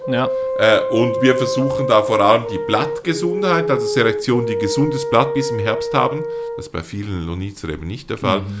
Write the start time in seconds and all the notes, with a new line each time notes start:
0.00 C5
2.42 A#4
3.04 G#4
4.29 A#4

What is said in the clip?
Ja, Äh, und wir versuchen da vor allem die Blattgesundheit, also Selektion, die gesundes Blatt bis im Herbst haben, das ist bei vielen Lonizer eben nicht der Fall,